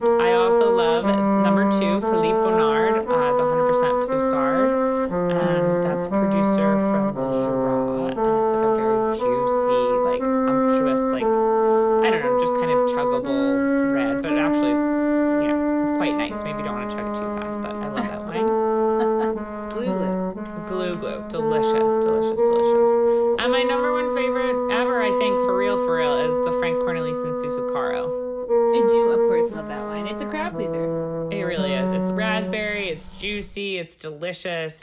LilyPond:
\new Staff \with { instrumentName = "bassoon" } { \time 4/4 \tempo 4 = 59 ais4 g4 a4 b4 | c'4 f4 g4 c4 | a4 b4 c'4 a4 | b4 cis'4 d'2 |
gis2 a4 gis8 fis8 | gis4 a4 ais4 b4~ | b1 | ais4 gis4 e4 fis4 | }